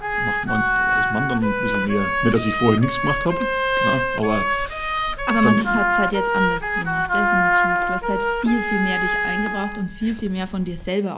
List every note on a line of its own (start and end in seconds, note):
0.00 0.46 G#4
0.46 1.41 F#4
1.42 1.88 B4
1.88 2.35 C#5
2.35 2.81 D#5
2.81 3.28 C#5
3.29 4.21 C5
4.21 4.69 C#5
4.69 5.16 D#5
5.17 5.64 C#5
5.64 6.11 F4
6.13 6.60 A#4
6.61 6.84 G#4
6.85 7.08 F#4
7.08 8.01 F4
8.01 8.45 A#4
8.45 9.87 G#4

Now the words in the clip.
macht man als Mann dann ein bisschen mehr. Nicht, dass ich vorher nichts gemacht habe, ja, aber Aber man hat es halt jetzt anders gemacht, definitiv. Du hast halt viel, viel mehr dich eingebracht und viel, viel mehr von dir selber